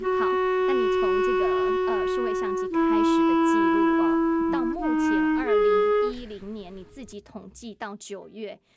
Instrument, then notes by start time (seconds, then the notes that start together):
clarinet
0.00 F#4
2.70 E4
4.78 D#4
5.43 G#4